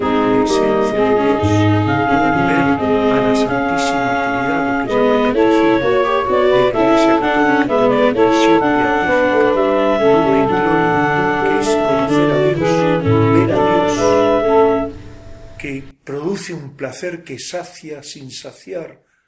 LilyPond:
<<
  \new Staff \with { instrumentName = "clarinet" } { \time 4/4 \tempo 4 = 129 gis'4 dis''2. | f''2 dis''4. f''8~ | f''2~ f''8 dis''4 cis''8~ | cis''4. d''4 e''4 fis''8~ |
fis''8 e''8 d''8 cis''4 fis''4.~ | fis''8 e''2 fis''4.~ | fis''4 e''4 d''4 b'4 | a'4 d''4 e''2 | }
  \new Staff \with { instrumentName = "saxophone" } { \time 4/4 dis'2 gis'2~ | gis'1~ | gis'2~ gis'8 b'4 a'8~ | a'8 cis''4. b'8 a'4.~ |
a'8 b'4 a'2 b'8~ | b'4. a'2~ a'8~ | a'2. gis'4 | e'4 a'4 b'4 a'4 | }
  \new Staff \with { instrumentName = "viola" } { \time 4/4 c'4 ais4 c'8 cis'8 dis'4~ | dis'8 cis'16 c'16 cis'4 c'4. cis'8~ | cis'2~ cis'8 b4 e'8~ | e'8 fis'8 g'8 fis'4 e'4 d'8 |
cis'8 b4 e'4 d'4.~ | d'4. cis'4 d'4.~ | d'4. cis'8 d'8 fis'8 e'8 d'8 | cis'4 d'2 cis'4 | }
  \new Staff \with { instrumentName = "tuba" } { \time 4/4 gis4 g4 gis4 gis,4 | cis8 dis8 f8 cis8 gis4. cis'8~ | cis'2~ cis'8 gis4 a8~ | a8 ais4 b4 cis'4 d'8~ |
d'8 gis4 a4 d'8 cis'8 b8 | a8 g4 a8 g8 fis8 e8 d8 | fis8 g8 a4 d4 e4 | a,4 fis4 gis4 a4 | }
>>